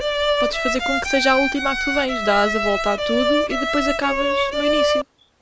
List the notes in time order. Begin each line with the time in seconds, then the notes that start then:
0.00 D5
0.52 E5
0.79 F5
1.03 G5
1.56 F#5
2.08 E5
2.97 D5
3.50 E5
4.02 C#5
4.51 D5